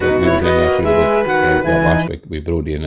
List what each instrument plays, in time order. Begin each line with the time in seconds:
0.00 cello B2, horn D#4, violin F#4, clarinet B4
0.22 horn E4, clarinet C#5
0.41 cello B3, horn F#4, violin B4, clarinet D#5
0.63 cello A#3
0.83 cello G#3, horn G#4, clarinet E5
1.24 cello D#3, horn F#4, clarinet F#5
1.63 cello E3, horn E4, clarinet G#5
1.85 horn D#4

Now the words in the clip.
We, we was in there through the week, um, well, last week with Brody, and